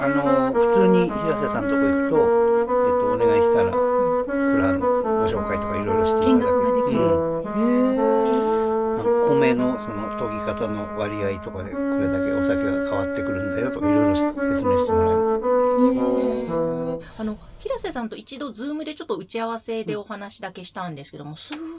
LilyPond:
\new Staff \with { instrumentName = "bassoon" } { \time 4/4 \tempo 4 = 113 cis'8 c'8 ais4 gis4 cis'4 | ais4 b4 ais4 b4 | cis'4 b8 a8 gis4 a4 | b4 e4 gis4 a4~ |
a4 ais4 gis2~ | gis2 cis'2~ | cis'2 d'4 cis'8 b8 | a4 b4 b,4 e4 | }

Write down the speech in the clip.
あの、普通に平瀬さんのとこ行くと、えっと、お願いしたら、うん。蔵のご紹介とかいろいろしていただけ見学ができる。うんへえ。米のその研ぎ方の割合とかでこれだけお酒が変わってくるんだよとかいろいろ説明してもらいます。へえ。へあの、平瀬さんと一度ズームでちょっと打ち合わせでお話だけしたんですけども、す